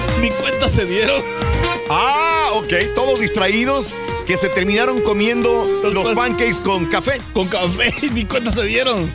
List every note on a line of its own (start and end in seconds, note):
0.00 0.71 C5
0.71 2.12 A#4
2.12 3.89 G#4
3.89 4.24 A#4
4.27 4.62 C5
4.62 5.32 G#4
5.32 5.98 G4
5.98 6.69 F4
6.73 7.08 E4